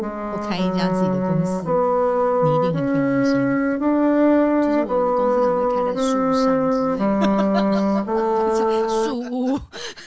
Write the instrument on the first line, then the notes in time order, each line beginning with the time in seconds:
bassoon
0.00 G#3
0.56 F#3
1.64 B3
2.72 C#4
3.79 D4
4.87 B3
5.94 C4
6.97 G3
8.06 A3